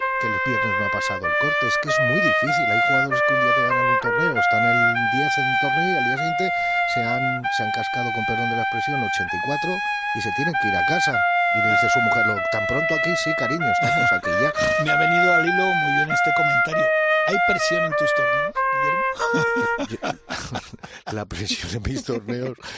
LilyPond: \new Staff \with { instrumentName = "trumpet" } { \time 4/4 \tempo 4 = 97 c''2 d''4 dis''4 | f''4 d''4 c''8 ais'8 f''4 | g''2 f''2 | g''2. gis''4~ |
gis''4 g''4 f''2 | e''2 f''4 d''8 dis''8 | f''4 g''4 f''4 dis''4 | f''8 dis''8 d''4 c''4 ais'4 | }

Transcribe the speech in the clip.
que el viernes no ha pasado el corte, es que es muy difícil. Hay jugadores que un día te ganan un torneo, están el 10 en un torneo y al día siguiente se han, se han cascado, con perdón de la expresión, 84 y se tienen que ir a casa. Y le dice su mujer, "Lo- tan pronto aquí, sí, cariño, estamos aquí ya. Me ha venido al hilo muy bien este comentario. ¿Hay presión en tus torneos, Guillermo? la presión en mis torneos